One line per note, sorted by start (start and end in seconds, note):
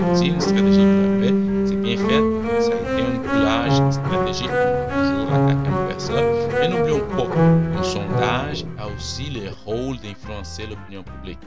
0.00 0.41 F3
0.44 2.03 G3
2.03 2.44 A3
2.44 2.83 A#3
2.83 3.24 C4
3.26 3.65 C#4
3.65 4.06 C#3
4.08 4.48 F#3
4.49 4.89 B3
4.89 5.29 C#4
5.29 5.68 C#3
5.68 6.09 F#3
6.09 6.50 A#3
6.51 6.70 B3
6.70 6.90 A#3
6.90 7.10 G#3
7.10 7.30 F#3
7.34 7.74 E3
7.74 8.11 F#3
8.11 8.52 B2